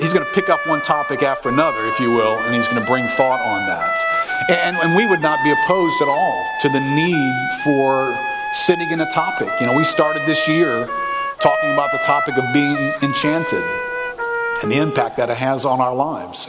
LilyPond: \new Staff \with { instrumentName = "trumpet" } { \time 4/4 \tempo 4 = 127 d''2. cis''4~ | cis''4 d''4 e''4 fis''4 | e''4 fis''4 gis''4 a''4 | b''4 a''2 fis''4 |
gis''2. fis''4 | e''4 dis''2 cis''4 | dis''4 e''4 fis''4 dis''8 cis''8 | b'2 ais'4 gis'4 | }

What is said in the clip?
he's going to pick up one topic after another, if you will, and he's going to bring thought on that. And, and we would not be opposed at all to the need for sitting in a topic. You know, we started this year talking about the topic of being enchanted and the impact that it has on our lives